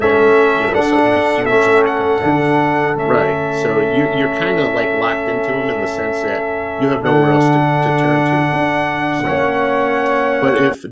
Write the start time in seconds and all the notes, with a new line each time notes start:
0.00 A3 C#4 A4 E5
0.72 D4 F#5
1.45 A3 C#4 E5
1.85 F#5
2.21 D3 D4
2.94 A3 C#4 E5
7.01 D3 D4 F#5
8.52 D4
9.26 A#3 C#4 C#5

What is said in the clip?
then you know, so and a huge lack of depth. Right. So you you're kind of like locked into him in the sense that you have nowhere else to, to turn to. So. But if